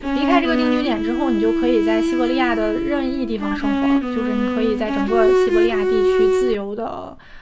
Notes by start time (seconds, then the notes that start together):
0.02 C#4
0.43 B3
0.85 E4
3.39 D4
3.60 C#4
4.01 B3
4.86 C#4
5.07 F#4
5.49 F4
5.69 F#4